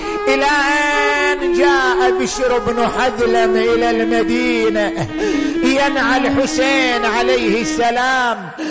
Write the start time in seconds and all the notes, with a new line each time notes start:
0.01 G#4
0.45 D#4
0.91 G#4
1.15 F#4
1.39 F4
1.81 F#4
2.32 G#4
3.21 F#4
3.69 E4
5.07 D#4
5.53 E4
5.77 D#4
5.99 C#4
6.45 D#4
6.90 G#4
7.14 F#4
7.40 E4
7.58 D#4